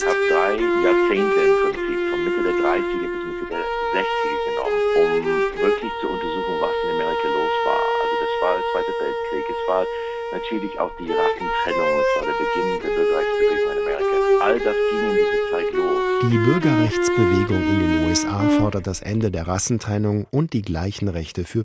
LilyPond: \new Staff \with { instrumentName = "violin" } { \time 4/4 \tempo 4 = 103 g'4 f'4 g'4 f'4~ | f'2 ais'2 | gis'4 g'8 gis'8 ais'2~ | ais'1~ |
ais'2. a'8 ais'8 | c''4 ais'4 gis'2 | g'4 gis'2 fis'4 | f'8 dis'8 f'4 dis'4. d'8 | }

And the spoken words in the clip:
Ich habe drei Jahrzehnte im Prinzip, von Mitte der 30er bis Mitte der 60er genommen, um wirklich zu untersuchen, was in Amerika los war. Also das war der Zweite Weltkrieg, es war natürlich auch die Rassentrennung, es war der Beginn der Bürgerrechtsbewegung in Amerika. All das ging in diese Zeit los. Die Bürgerrechtsbewegung in den USA fordert das Ende der Rassentrennung und die gleichen Rechte für